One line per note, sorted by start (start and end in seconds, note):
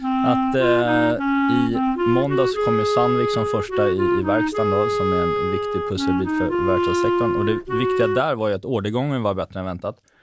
0.00 0.57 C4
0.58 0.84 F4
0.84 1.12 D#4
1.16 1.71 C#4
1.71 1.96 C4
1.96 2.24 F4
2.27 2.53 F#4
2.53 3.66 G#4
3.68 3.95 F#4
3.95 4.21 F4
4.21 4.49 D#4
4.51 5.93 G#4
5.94 6.22 C#4
6.22 6.48 D#4
6.48 7.61 F4
7.67 8.20 F#4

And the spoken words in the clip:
att eh, i måndags kom ju Sandvik som första i, i verkstaden då, som är en viktig pusselbit för verkstadssektorn. Och det viktiga där var ju att ordergången var bättre än väntat.